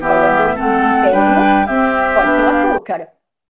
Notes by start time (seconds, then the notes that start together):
0.00 E3 B3 G4 E5
0.55 A3 C4 A4 F#5
1.11 G3 D4 B4 G5
1.66 C4 G4 E5
2.20 B3 D4
2.51 F5
2.64 G5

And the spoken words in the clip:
Falando em desempenho, pode ser o açúcar,